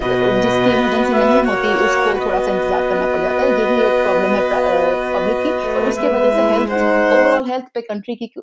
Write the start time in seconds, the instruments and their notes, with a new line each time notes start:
0.00 cello B2, horn F#4, violin B4, clarinet D#5
0.74 cello B3
1.11 clarinet E5
1.44 cello A#3, violin C#5, clarinet F#5
2.14 cello B3, violin B4, clarinet D#5
5.62 cello A3
5.95 cello G#3, horn B3, clarinet E5
6.32 horn E4
6.67 horn D#4, violin C5, clarinet F#5